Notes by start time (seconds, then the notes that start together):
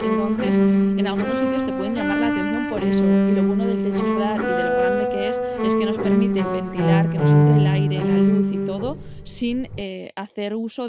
0.00 A3
0.41 G3
1.22 C4
1.96 D4
2.79 G3
3.98 A3
4.41 B3
5.58 A3
6.01 G3
6.39 F#3
6.79 E3
7.19 D3
7.99 G3